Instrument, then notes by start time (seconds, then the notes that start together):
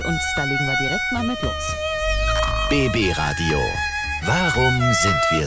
violin
0.00 F#5
1.18 D#5
3.01 G#5
4.22 F#5
4.79 E5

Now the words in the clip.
und da legen wir direkt mal mit los. BB Radio. Warum sind wir